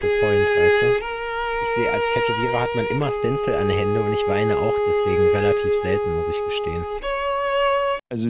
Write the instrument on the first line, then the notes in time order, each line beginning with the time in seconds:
violin
0.01 G#4
1.00 A#4
3.01 G#4
7.01 C#5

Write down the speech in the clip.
the point, weißt du? Ich sehe, als Tätowierer hat man immer Stencil an Hände und ich weine auch deswegen relativ selten, muss ich gestehen. Also